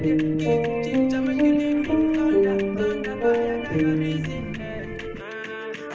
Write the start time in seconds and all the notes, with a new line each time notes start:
0.00 D#3
0.45 A#3
0.92 C4
1.37 D4
1.88 D#4
2.31 G3
2.76 G#3
3.21 A#3
3.71 D#3